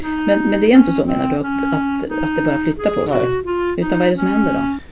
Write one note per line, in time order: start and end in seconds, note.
0.00 0.68 D#4
0.70 1.03 C#4
1.03 1.37 C4
1.39 2.07 C#4
2.07 2.75 D#4
2.76 3.09 G#4
3.09 3.43 F#4
3.43 3.77 F4
3.78 4.12 D#4
4.13 4.79 C#4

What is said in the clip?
Men, men det är inte så menar du att, att, att det bara flyttar på sig? Nej. Utan vad är det som händer då?